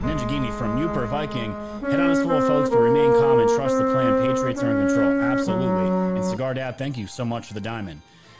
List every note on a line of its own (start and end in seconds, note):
0.02 1.81 G#3
1.81 2.26 C#4
2.27 2.70 C4
2.70 3.61 A#3
3.62 4.53 C4
4.55 5.45 C#4
5.45 6.36 F#3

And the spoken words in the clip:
Ninjaghini from Uper Viking. Head on us full folks, but remain calm and trust the plan. Patriots are in control. Absolutely. And Cigar Dad, thank you so much for the diamond.